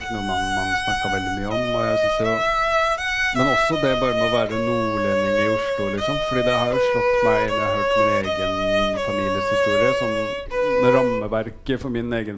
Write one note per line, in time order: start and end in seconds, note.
0.00 1.50 F#5
1.50 2.24 D#5
2.24 2.97 E5
2.97 3.35 F#5
3.35 3.72 E5
3.72 4.47 D#5
4.50 5.97 C#5
5.97 6.72 D#5
6.72 7.47 B4
7.48 8.23 C#5
8.24 8.96 D#5
8.96 10.46 C#5
10.50 11.25 B4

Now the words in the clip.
ikke noe man, man snakka veldig mye om. Og jeg synes jo Men også det bare med å være nordlending i Oslo, liksom. Fordi det har jo slått meg når jeg har hørt min egen families historie, som rammeverket for min egen